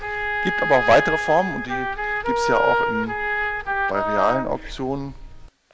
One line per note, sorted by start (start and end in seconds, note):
0.00 1.68 G#4
1.68 1.96 G4
1.96 2.24 G#4
2.24 3.07 A#4
3.07 3.63 G#4
3.65 3.92 G4
3.92 4.48 D#4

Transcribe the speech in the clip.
Gibt aber auch weitere Formen und die gibt es ja auch im, bei realen Auktionen.